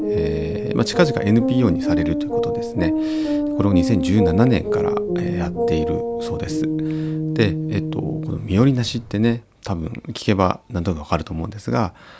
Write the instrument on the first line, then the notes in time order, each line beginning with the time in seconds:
tuba
0.00 G#3
0.93 A#3
1.38 C4
1.83 D4
2.30 A#3
2.77 D#4
3.24 D4
3.69 C4
4.16 A#3
4.64 G#3
5.07 F3
5.56 A#3
6.47 D#3